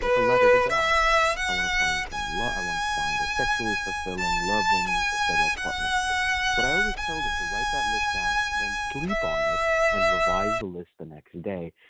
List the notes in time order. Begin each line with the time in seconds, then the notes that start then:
0.01 B4
0.69 E5
1.36 F#5
2.11 G#5
4.17 A5
4.86 G#5
5.57 F#5
6.96 G#5
9.09 E5